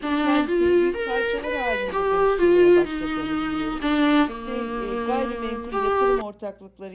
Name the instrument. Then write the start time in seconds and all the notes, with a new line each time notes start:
viola
0.02 D4
0.47 F4
0.94 A#4
1.43 B4
1.92 G4
2.38 F4
2.84 D#4
3.81 D4
4.28 A#3
5.71 G4